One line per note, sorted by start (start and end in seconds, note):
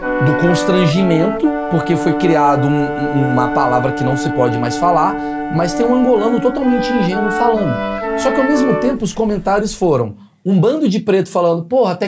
0.00 0.44 B2
0.00 0.92 D4
0.00 0.94 F#4
0.00 0.47 B4
0.44 0.91 B3
0.44 0.92 D5
0.92 1.41 A3
0.92 1.40 C#4
0.92 6.59 A4
0.92 1.39 E5
1.41 1.88 D4
1.41 8.02 D4
1.41 6.61 F#5
1.88 5.66 D3
5.66 6.14 D4
6.14 6.61 C#4
6.59 7.09 B3
6.59 7.07 B4
6.59 7.08 G5
7.08 7.53 A3
7.08 7.56 F#4
7.08 7.54 F#5
7.53 8.00 G3
7.53 8.01 B4
7.53 8.48 E5
8.00 8.47 A3
8.00 8.50 C#4
8.00 8.95 A4
8.48 8.97 D3
8.48 8.98 F#4
8.48 8.95 D5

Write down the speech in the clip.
do constrangimento, porque foi criado um- um- uma palavra que não se pode mais falar, mas tem um angolano totalmente ingênuo falando. Só que ao mesmo tempo os comentários foram um bando de preto falando, porra, até